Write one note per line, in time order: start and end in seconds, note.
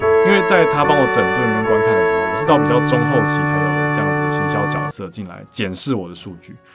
0.00 0.81 A3
0.00 0.81 E4
0.00 4.91 A4
0.00 0.82 C#5
0.82 1.64 F#3
0.82 1.65 F#4
0.82 1.63 D5
1.63 2.47 A3
1.63 2.46 E4
1.63 2.45 C#5
2.46 4.91 D3
2.46 4.91 F#4
2.46 4.91 D5